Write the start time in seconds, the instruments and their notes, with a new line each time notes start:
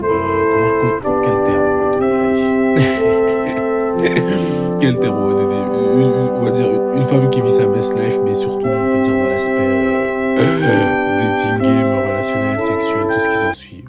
0.00 tuba A3, saxophone E4, horn A4, trumpet C5
1.00 tuba B3, saxophone D4, horn G4, trumpet D5
1.98 tuba C4, saxophone C4, trumpet E5
2.95 tuba A3, horn A4
3.93 tuba F3, trumpet D5
4.92 tuba G3, saxophone B3, horn G4
8.62 saxophone C4, tuba C4, trumpet E5
10.60 tuba B3, saxophone D4, trumpet G5
11.57 saxophone C4, tuba C4, trumpet E5
12.54 tuba C#4, saxophone E4, horn A4
13.08 trumpet G5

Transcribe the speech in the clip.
comment, quel terme on va donner Allez. Quel terme on va donner? On va dire une femme qui vit sa best life, mais surtout, on peut dire dans l'aspect euh, dating game, relationnel, sexuel, tout ce qui s'ensuit.